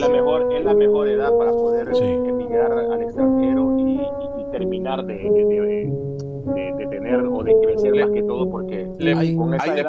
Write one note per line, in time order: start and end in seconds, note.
0.00 0.63 B3
0.63 1.23 G#3
1.23 1.86 A#3
1.89 2.50 B3
2.50 3.13 A#3
3.16 3.95 C4
3.95 4.57 C#4
4.57 5.20 F#3
5.22 5.83 G#3
5.83 6.46 C#3
6.46 7.09 C#4
7.09 7.40 B3
7.45 7.74 A3
7.74 8.37 G#3
8.37 8.99 F#3
8.99 9.60 E3